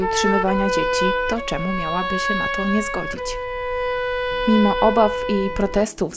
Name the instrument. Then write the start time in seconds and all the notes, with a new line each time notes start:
oboe
0.00 A4
0.46 B4
1.36 C#5
3.16 B4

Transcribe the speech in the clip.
utrzymywania dzieci, to czemu miałaby się na to nie zgodzić? Mimo obaw i protestów